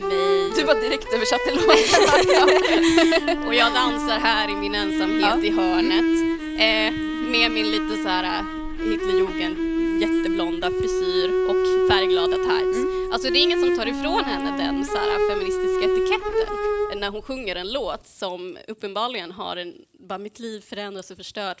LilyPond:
\new Staff \with { instrumentName = "viola" } { \time 4/4 \tempo 4 = 113 g'4 a'4 b'4 a'8 g'8 | fis'4 e'4 d'2~ | d'4 dis'4 e'2 | dis'1~ |
dis'8 e'8 fis'8 dis'8 e'2 | fis'1~ | fis'4 f'4 cis'2 | gis'4 fis'4. gis'16 a'16 gis'4 | }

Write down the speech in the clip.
mig. Du var direkt översatt till låten. Och jag dansar här i min ensamhet Ja. i hörnet eh, med min lite så här eh, Hitlerjugend jätteblonda frisyr och färgglada tights. Alltså det är ingen som tar ifrån henne den så här, feministiska etiketten när hon sjunger en låt som uppenbarligen har en, bara mitt liv förändras och förstört